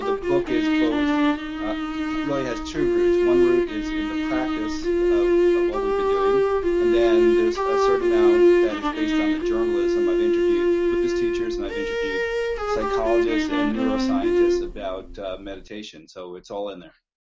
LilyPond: \new Staff \with { instrumentName = "viola" } { \time 4/4 \tempo 4 = 131 g'8 f'8 dis'4 d'4 dis'4~ | dis'2 f'2 | dis'2~ dis'8 f'4.~ | f'8 g'2 f'4.~ |
f'8 g'4 f'4. dis'16 d'16 dis'8~ | dis'8 f'2.~ f'8~ | f'4. ais'2 gis'8 | g'8 f'8 dis'8 d'8 c'4 f'4 | }